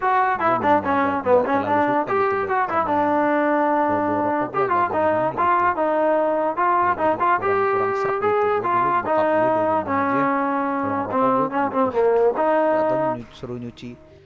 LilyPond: \new Staff \with { instrumentName = "trombone" } { \time 4/4 \tempo 4 = 146 fis'4 e'8 d'8 cis'4 b8 cis'8 | d'4 g'4 fis'8 e'8 d'4~ | d'2. g'8 f'8 | dis'4 f'4 dis'2 |
f'4 dis'8 f'8 g'2 | gis'4 f'4 dis'2 | cis'2. c'4 | cis'8 c'8 ais4 dis'2 | }